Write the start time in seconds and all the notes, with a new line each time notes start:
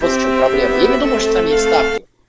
0.00 C4 G4 E5
0.52 B3
1.00 A3 A4
1.50 F5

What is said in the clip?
Вот в чем проблема. Я не думаю, что там есть ставки.